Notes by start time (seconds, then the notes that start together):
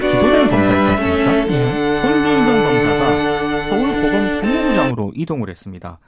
0.00 B3 D4 F#4 D5
0.26 A3
0.50 G3 B4 E5
0.97 A3 C#4 A4
1.46 D3 D4 F#5
3.94 D4
4.43 C4 D#4 A5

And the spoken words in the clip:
기소된 검사 있지 않습니까? 예. 손준성 검사가 서울 고검 송무부장으로 이동을 했습니다.